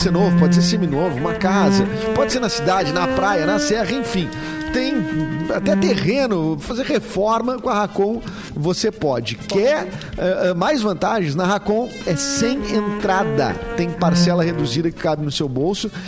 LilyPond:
\new Staff \with { instrumentName = "cello" } { \time 4/4 \tempo 4 = 129 f2 ais8 a8 g4 | a4 ais4 c'4 d'4 | ais4 dis'2. | g4 gis2.~ |
gis1~ | gis1~ | gis2 cis'4 gis4 | a4 ais4 f4 ais,4 | }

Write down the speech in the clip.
ser novo, pode ser seminovo, uma casa. Pode ser na cidade, na praia, na serra, enfim. Tem até terreno, fazer reforma com a Racon, você pode. Quer ah, mais vantagens? Na Racon é sem entrada. Tem parcela reduzida que cabe no seu bolso,